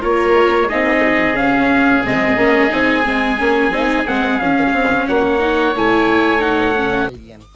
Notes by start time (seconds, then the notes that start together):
0.00 A#3 F4 A#4 C#5
0.68 C4 D#4 G#4 D#5
1.34 C#4 F5
2.04 G#3 C4 D#5
2.36 A#3 C#4
2.68 C4 D#4 G#5
3.02 G#3 C4
3.37 A#3 C#4
3.70 C4 D#4
4.05 G#3 C4 F#5
4.39 C#4 F5
4.72 C4
5.07 A#3 C#5 F#5
5.39 D#4
5.75 A3 E4 G#5
6.39 D#4 F#5
6.75 C#4